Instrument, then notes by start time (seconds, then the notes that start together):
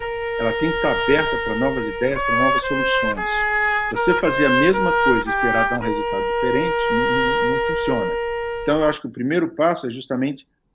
oboe
0.00 A#4
2.14 C#5
2.62 C5
3.16 G#4
3.94 A#4
4.23 C5
4.72 A#4
5.25 G4
5.81 A#4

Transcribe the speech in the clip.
Ela tem que estar aberta para novas ideias, para novas soluções. Você fazer a mesma coisa e esperar dar um resultado diferente não, não, não funciona. Então, eu acho que o primeiro passo é justamente